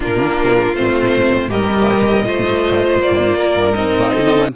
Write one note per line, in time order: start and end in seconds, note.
0.00 0.73 A#3
0.00 0.74 D4
0.00 1.49 F4
0.00 0.74 A#4
0.73 1.48 A3
0.73 1.48 C4
0.73 1.49 C5
1.48 2.26 G3
1.48 2.23 G4
1.48 2.25 A#4
1.48 3.01 D#5
2.25 2.98 A3
2.25 3.75 F4
2.25 3.37 C5
2.98 3.73 A#3
2.98 3.74 D5
3.37 4.12 A#4
3.74 4.49 C4
3.74 4.49 D#4
3.74 4.49 D#5
4.13 4.49 A4